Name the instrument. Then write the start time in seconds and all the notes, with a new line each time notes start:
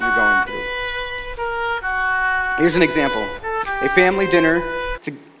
oboe
0.00 F#4
0.45 B4
1.37 A#4
1.81 F#4
2.70 B4
3.42 A4
3.65 G4
4.09 C5
4.53 B4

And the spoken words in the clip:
you're going through. Here's an example a family dinner, to,